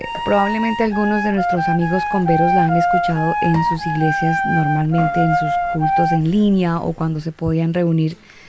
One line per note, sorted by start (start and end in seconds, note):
0.00 0.88 A#5
0.90 1.35 G#5
1.36 1.56 F5
1.56 1.78 G5
1.79 2.23 G#5
2.25 2.68 G5
2.68 3.12 F5
3.13 3.54 G#5
3.54 3.76 A#5
3.78 3.98 G#5
3.98 4.86 G5
4.91 5.79 F5
5.79 6.23 G5